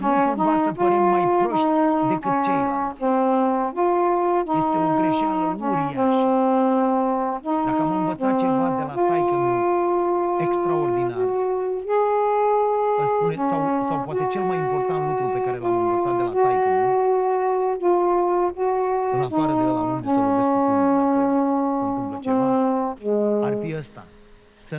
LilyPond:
\new Staff \with { instrumentName = "saxophone" } { \time 4/4 \tempo 4 = 81 cis'8 dis'8 f'4 dis'4 cis'4 | c'4 f'4 dis'4. cis'8 | c'2 dis'4 c'4 | f'2. fis'4 |
gis'2 cis'4 fis'4~ | fis'4 f'4 fis'2 | f'4 fis'4 dis'4 cis'4~ | cis'2 c'4 gis4 | }